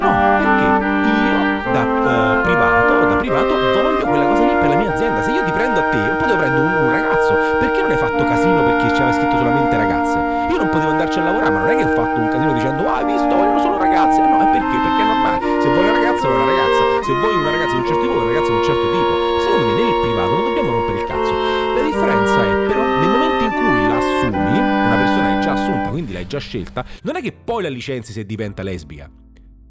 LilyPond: <<
  \new Staff \with { instrumentName = "flute" } { \time 4/4 \tempo 4 = 74 g'8 a'8 ais'4 c''4 d''4 | dis''4 f''4 g''2~ | g''2 f''2~ | f''4 g''2. |
gis''4 g''4 a''4 ais''4~ | ais''4 c'''8 ais''2~ ais''8~ | ais''1 | a''2 g''2 | }
  \new Staff \with { instrumentName = "oboe" } { \time 4/4 d'4 g'4. f'4. | c''4 ais'2.~ | ais'1~ | ais'1~ |
ais'2 c''4 ais'4 | c''4 dis''4 cis''2~ | cis''2 c''4 ais'4 | dis''4 d''8 c''8 b'2 | }
  \new Staff \with { instrumentName = "clarinet" } { \time 4/4 ais8 c'8 d'4 c'4 ais8 d'8 | g'4 f'4 dis'2~ | dis'2 d'2~ | d'4 dis'2. |
ais4 dis'2 f'4 | g'4 f'2.~ | f'2 fis'4 g'4~ | g'4 fis'4 d'2 | }
  \new Staff \with { instrumentName = "bassoon" } { \time 4/4 g2 a4 ais4 | c'4 d'4 dis'2 | dis2 ais2~ | ais4 dis'4 dis4 dis'4 |
d'4 dis'4 c'4 d'4 | c'8 ais8 gis4 ais2~ | ais2 a4 g4 | c'4 d'4 g2 | }
>>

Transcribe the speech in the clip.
No, perché io da eh, privato, da privato voglio quella cosa lì per la mia azienda. Se io ti prendo a te, potevo prendere un, un ragazzo. Perché non hai fatto casino perché c'aveva scritto solamente ragazze? Io non potevo andarci a lavorare, ma non è che ho fatto un casino dicendo "Ah, hai visto, vogliono solo ragazze". No, è perché? Perché è normale. Se vuoi una ragazza, vuoi una ragazza. Se vuoi una ragazza di un certo tipo, vuoi una ragazza di un certo tipo. E secondo me nel privato non dobbiamo rompere il cazzo. La differenza è però nel momento in cui la assumi, una persona è già assunta, quindi l'hai già scelta, non è che poi la licenzi se diventa lesbica.